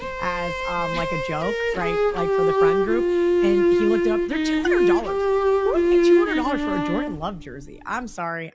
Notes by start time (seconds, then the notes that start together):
0.00 C5
1.42 A#4
1.80 G#4
2.17 G4
2.87 F4
4.30 D#4
4.64 F4
5.05 G4
5.74 F4
6.27 D#4
6.44 D4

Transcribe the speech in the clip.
as um, like a joke, right? Like for the friend group. And he looked it up. They're $200 who would pay $200 for a Jordan Love jersey? I'm sorry.